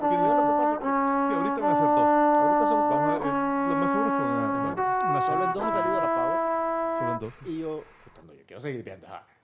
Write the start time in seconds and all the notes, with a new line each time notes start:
0.00 D4
0.81 C#4
1.59 D4
3.22 C#4
4.76 F#4
5.61 E4